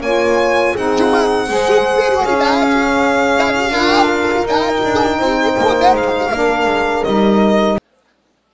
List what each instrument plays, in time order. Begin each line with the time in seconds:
0.00 double bass A#3, saxophone F4, horn C#5, violin G#5
0.72 double bass C4, saxophone D#4, horn G#4, violin F#5
1.47 double bass G#3, saxophone G#4, horn C5
2.23 double bass C#4, horn C#5, violin F5
3.69 double bass D4, saxophone F4, horn A#4
4.44 double bass D#4, saxophone D#4, violin G5
4.84 double bass D4
5.18 double bass C4, horn C5
5.57 double bass A#3
5.93 double bass G#3, violin F5
6.31 double bass A#3, saxophone D4, horn A#4
6.65 double bass G#3
7.03 double bass G3, saxophone D#4, violin D#5